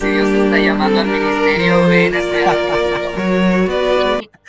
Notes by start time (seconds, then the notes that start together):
0.00 G3 A#3 D4 G4
0.79 C4 A4
1.04 D4 G4 A#4
1.32 A#4
1.55 F3 F4 C5
1.85 A4
2.08 A#3 A#4 D5
3.16 F#3 F#4 C#5
3.66 B3 B4 D5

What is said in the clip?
Si Dios está llamando al ministerio, ven a estudiar en México. Y